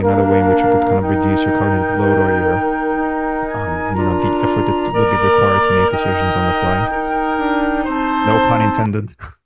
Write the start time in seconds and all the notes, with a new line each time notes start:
0.00 A#3 D4 A#4 F5
0.99 D#4 G5
1.98 D#3
2.95 D#4
3.47 G#5
3.94 D4 F4 A#5
4.92 A#3 A#4 D5
5.90 D#4 D#5 G5
6.90 D#4 A#4
7.37 D4
7.84 C4 C5 A5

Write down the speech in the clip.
another way in which it would kind of reduce your cognitive load or your um, you know the effort that would be required to make decisions on the fly no pun intended.